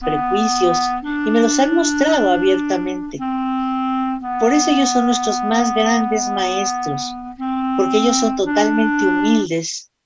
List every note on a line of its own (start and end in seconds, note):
0.01 1.02 B3
1.02 3.12 D4
3.18 4.20 C4
4.20 7.36 B3
7.36 8.42 C4
8.42 9.46 D4